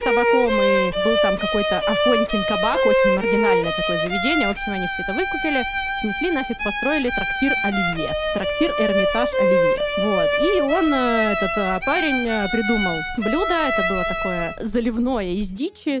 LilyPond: \new Staff \with { instrumentName = "violin" } { \time 4/4 \tempo 4 = 132 ais'4 c''4 d''4 dis''4 | d''4 dis''4 c''4 ais'4 | dis''4 f''4 g''2~ | g''2~ g''8 gis''4 g''8~ |
g''4 f''8 dis''4 d''4.~ | d''8 c''4 d''2 e''8~ | e''2 g''4 fis''4~ | fis''4 e''2. | }